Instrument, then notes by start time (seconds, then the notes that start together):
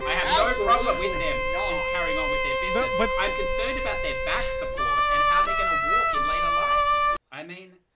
viola
0.00 C5
4.77 D5
5.45 E5
6.14 D5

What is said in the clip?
I have no problem with them not. carrying on with their business. but- I'm concerned about their back support and how they're going to walk in later life. I mean,